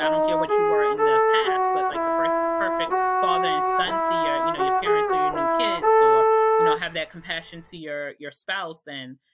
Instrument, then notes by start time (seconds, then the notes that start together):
trombone
0.00 D#4
0.48 G#4
0.97 A4
1.45 F#4
1.93 E4
2.90 F#4
3.88 E4
4.58 F#4
4.85 G#4
5.09 F#4
5.34 E4
5.82 A4